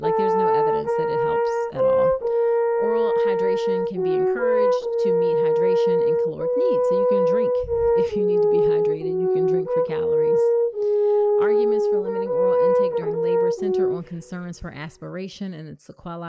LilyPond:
\new Staff \with { instrumentName = "horn" } { \time 4/4 \tempo 4 = 137 a'2 ais'2 | c''4 ais'2.~ | ais'4 fis'4 b'4 ais'4~ | ais'2~ ais'8 b'4.~ |
b'4. ais'4 gis'4.~ | gis'8 fis'4. b'8 ais'4.~ | ais'8 gis'2. ais'8 | b'4. ais'16 gis'16 ais'4 fis'4 | }